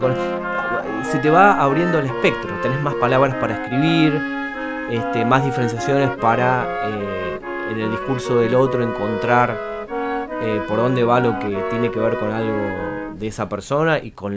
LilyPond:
<<
  \new Staff \with { instrumentName = "flute" } { \time 4/4 \tempo 4 = 146 f'4 c''4 cis''8 dis''8 f''4 | dis''4 cis''4 c''4 cis''4 | dis''8 f''16 fis''16 f''4 gis''2 | f''4 fis''4 f''4 dis''4 |
f''8. fis''16 dis''4 cis''2~ | cis''4 dis''2 e''4 | fis''4 dis''4 cis''4 fis''4 | e''4 dis''4 cis''4 b'4 | }
  \new Staff \with { instrumentName = "oboe" } { \time 4/4 c'4 f'4 gis'2 | a'4 ais'4 a'4 ais'4 | gis'1~ | gis'4 ais'4 gis'8 ais'8 c''4 |
cis''4 c''4 gis'4 ais'8 b'8 | cis''4 b'2. | cis''4 b'4.~ b'16 ais'8. b'8 | cis''4 b'4 gis'2 | }
  \new Staff \with { instrumentName = "clarinet" } { \time 4/4 gis4. ais8 c'4 cis'4 | dis'4 f'2. | dis'4 cis'2 dis'4 | cis'4. dis'8 f'8 fis'8 gis'4~ |
gis'4. fis'8 f'4 fis'4~ | fis'2. gis'4 | cis'4 dis'8 e'8 fis'4 cis'4 | fis'2 e'4 dis'4 | }
  \new Staff \with { instrumentName = "bassoon" } { \time 4/4 f2~ f8 dis8 cis4 | c4 ais,4 f4 ais4 | c'4 cis'2 c'4 | b4 ais4 cis'4 gis8 fis8 |
f8 cis8 gis4 cis4 fis8 gis8 | ais8 fis8 b4 ais4 gis4 | ais4 b4 fis4. gis8 | ais4 b4 cis'4 gis4 | }
>>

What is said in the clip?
Con, se te va abriendo el espectro, tenés más palabras para escribir, este, más diferenciaciones para eh, en el discurso del otro encontrar eh, por dónde va lo que tiene que ver con algo de esa persona y con